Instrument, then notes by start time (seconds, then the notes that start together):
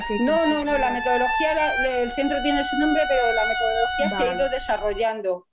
violin
0.00 A#5
0.65 A5
1.58 G5
1.89 F#5